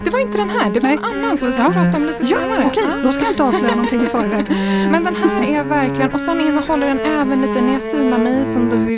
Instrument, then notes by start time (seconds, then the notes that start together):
cello
0.00 G#3
1.09 C#4
1.40 C4
1.67 F3
1.96 A#3
2.21 C4
2.79 C#4
3.34 G#3
3.87 A#3
4.17 G#3
4.47 G3
4.98 G#3
5.56 C#3
6.11 C#4
6.67 B3
6.91 A3
7.22 G#3
7.77 A3
8.33 A2